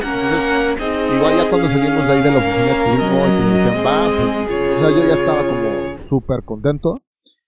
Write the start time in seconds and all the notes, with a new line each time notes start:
0.00 A#3 C#4 A#4 F#5
0.78 C4 D#4 G#4 D#5
1.50 C#4 F5
2.26 A#3 A#4
2.98 F#3 D#5
3.72 G#3 C4 G#4
4.47 C#3 F4 C#5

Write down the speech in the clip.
Entonces, igual ya cuando salimos ahí de la oficina de turismo y que nos dijeron, va, pues, o sea, yo ya estaba como súper contento,